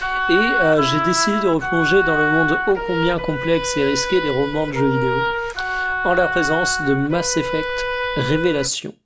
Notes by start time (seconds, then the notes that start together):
0.00 F#4
0.76 E4
1.60 F#4
2.75 A#4
3.17 B4
4.74 A#4
5.54 F#4
7.10 B4